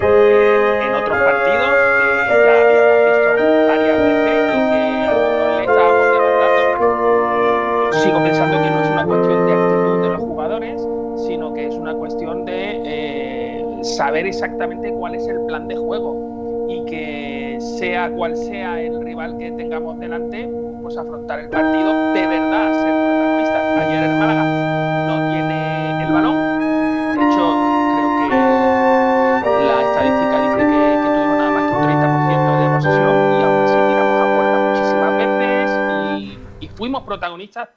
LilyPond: <<
  \new Staff \with { instrumentName = "trumpet" } { \time 4/4 \tempo 4 = 53 dis''4 f''2 g''4~ | g''4 f''8 dis''8 d''4 g''4 | dis''4 f''2.~ | f''1~ |
f''2. g''4~ | g''2.~ g''8 gis''8 | ais''4 a''4 ais''4 a''4~ | a''4 g''2. | }
  \new Staff \with { instrumentName = "horn" } { \time 4/4 c''4 cis''4 d''4 dis''4~ | dis''8 d''8 c''4 ais'2 | a'4 ais'2.~ | ais'1~ |
ais'1~ | ais'1~ | ais'4 c''4 d''2~ | d''8 c''8 b'2. | }
  \new Staff \with { instrumentName = "trombone" } { \time 4/4 gis'2 ais'2 | dis'4 f'2 dis'8 d'8 | c'4 d'2.~ | d'1~ |
d'2. dis'4~ | dis'1 | f'4 fis'4 g'2 | fis'4 d'2. | }
  \new Staff \with { instrumentName = "tuba" } { \time 4/4 gis4 cis'4 ais4 dis'8 d'8 | c'8 ais8 a4 ais4 dis4 | f4 ais2.~ | ais1~ |
ais2. dis'4~ | dis'4 dis2 dis'4 | d'4 c'4 ais8 c'8 d'4 | d4 g2. | }
>>